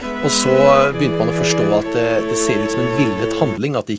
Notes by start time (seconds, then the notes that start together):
0.00 G#3 B3 B4 E5
0.90 E3 E4 G#4 D5
1.82 A3 A4 C#5
2.70 A2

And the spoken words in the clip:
Og så begynte man å forstå at det, det ser ut som en villet handling at det